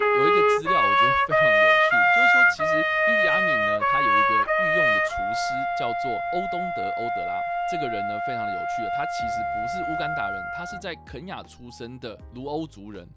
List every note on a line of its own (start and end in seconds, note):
0.00 0.62 G#4
0.65 1.29 C#5
1.30 1.90 D#5
1.90 2.54 F5
2.59 3.80 D#5
3.80 4.44 C#5
4.47 5.09 D#5
5.09 10.83 F5